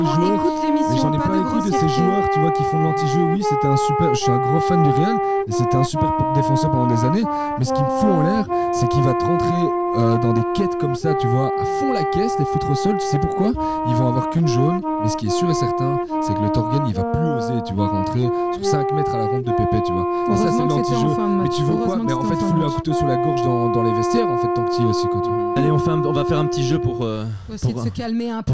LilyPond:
\new Staff \with { instrumentName = "saxophone" } { \time 4/4 \tempo 4 = 71 dis'2 g'2 | gis'4 g'4. f'8 dis'4~ | dis'8 d'8 c'4 f'2~ | f'4 g'2. |
dis'4 f'8 dis'8 f'4 dis'4 | ais4 dis'8 f'8 g'4 f'4~ | f'2 e'4 f'4~ | f'1 | }